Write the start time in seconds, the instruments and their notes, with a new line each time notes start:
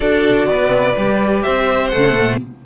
0.00 cello D4, viola F#4, violin A4 D5
0.47 cello B3, violin B4
0.96 cello G3, viola G4
1.43 cello C4, violin C5 E5
1.88 cello A3, viola A4, violin F#5